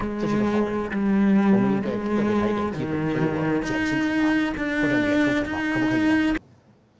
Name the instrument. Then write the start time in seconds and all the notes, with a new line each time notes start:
cello
0.00 G#3
0.91 G3
1.81 G#3
2.72 D#3
3.62 D#4
4.57 D4
5.45 D#4